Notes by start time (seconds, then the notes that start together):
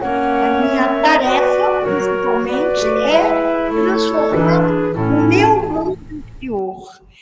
0.00 A#3 C#4 C#5 F#5
0.61 E5
1.21 B3 F#4 B4 D5
1.84 F#3 A#4 C#5
2.46 B3 B4 D5
2.81 A3
3.08 G#3 E4 E5
3.70 A3 A4 C#5
4.31 E3 D4 B4
4.65 G#4
4.94 A2 C#4 E4 A4